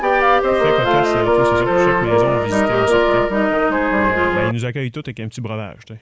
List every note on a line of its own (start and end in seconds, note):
0.00 0.41 B3
0.00 0.83 G4
0.00 0.42 D5
0.00 0.21 G5
0.21 0.41 F5
0.42 0.59 C4
0.42 1.24 C5
0.42 0.84 D#5
0.59 0.79 A#3
0.83 1.25 A3
0.83 2.47 F4
0.83 1.04 F5
1.04 1.24 D#5
1.24 1.66 A#3
1.24 1.65 A#4
1.24 1.65 D5
1.65 2.08 F3
1.65 2.06 A4
1.65 2.05 C5
2.05 2.25 A#3
2.05 3.71 A#4
2.05 2.46 D5
2.25 2.46 G#3
2.48 2.68 G3
2.48 2.68 D#4
2.48 2.89 D#5
2.68 2.85 G#3
2.68 2.89 G4
2.85 3.05 A#3
2.85 3.30 F4
2.85 3.30 D5
3.07 3.27 G#3
3.29 3.49 G3
3.29 4.12 D#4
3.29 3.71 D#5
3.49 3.69 D#3
3.69 3.90 G#3
3.69 4.51 G#4
3.69 4.33 C5
3.90 4.09 G3
4.09 4.29 G#3
4.09 4.51 F4
4.31 4.51 F3
4.31 4.51 C#5